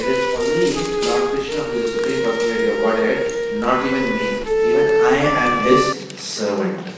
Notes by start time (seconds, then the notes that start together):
0.00 B4
0.36 A#4
0.73 G#4
1.47 A#4
3.68 B4
4.45 A4
5.20 D5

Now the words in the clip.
It is only Lord Krishna who is the Supreme Personality of Godhead, not even me. Even I am his servant.